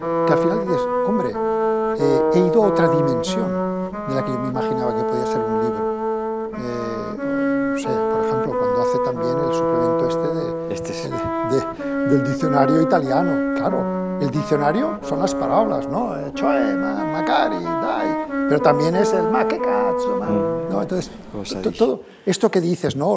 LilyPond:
\new Staff \with { instrumentName = "bassoon" } { \time 4/4 \tempo 4 = 92 e4 b4 a4 dis4 | e4 fis4 gis4 a4~ | a2 gis4 cis'4 | a4 b4 e2~ |
e4 e'4 cis'4 c'4 | cis'4 fis4 gis4 cis4~ | cis4 cis'4 dis'4 e'8 dis'8 | cis'8 b8 a4 b4 e4 | }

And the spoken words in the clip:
que al final dices, hombre, eh, he ido a otra dimensión de la que yo me imaginaba que podía ser un libro. Eh, no sé, por ejemplo, cuando hace también el suplemento este, de, este sí. de, de, del diccionario italiano. Claro, el diccionario son las palabras, ¿no? Eh, Choe, ma, Macari, Dai, pero también es el ma, qué cazzo, ma. Mm. ¿no? Entonces, to, todo esto que dices, ¿no?